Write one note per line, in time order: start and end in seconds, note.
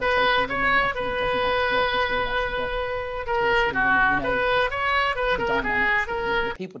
0.00 0.47 B4
0.48 0.94 C#5
0.94 3.26 B4
3.26 3.73 A#4
3.73 4.20 F#4
4.23 4.70 B4
4.70 5.15 C#5
5.15 5.38 B4
5.38 5.62 A#4
5.63 6.07 G#4
6.07 6.54 A#4